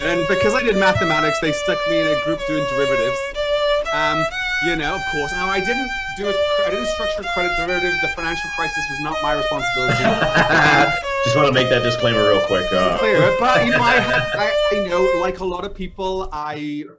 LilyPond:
\new Staff \with { instrumentName = "violin" } { \time 4/4 \tempo 4 = 125 cis''4. d''8 e''4 d''4~ | d''4 cis''2 d''4 | e''4 fis''4 g''2~ | g''4 d''4 dis''4 f''4 |
g''4 gis''2 dis''4 | f''4 dis''4 f''4 cis''4 | dis''4 d''4 dis''4 c''4 | d''8 dis''16 f''16 dis''4 d''4 c''4 | }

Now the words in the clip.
And because I did mathematics, they stuck me in a group doing derivatives. Um, you know, of course. Now, I didn't do it. I didn't structure credit derivatives. The financial crisis was not my responsibility. um, Just want to make that disclaimer real quick. Uh, clear, but you know, I had, I, I know, like a lot of people, I